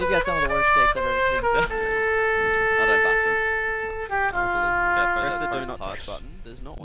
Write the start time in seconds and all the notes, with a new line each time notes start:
0.00 B4
0.24 C#5
0.48 D5
0.94 C5
1.42 A#4
1.69 A4
4.09 G4
4.32 F4